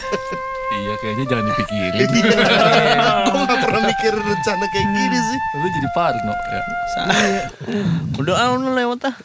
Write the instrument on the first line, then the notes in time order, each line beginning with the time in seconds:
flute
0.02 C5
1.25 D5
1.67 E5
2.50 F5
3.33 G5
4.17 A5
5.83 F5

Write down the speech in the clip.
iya, kayaknya jangan dipikirin. gue gak pernah mikirin rencana kayak gini sih. Lu jadi parno ya. Udah ah udah lewat ah.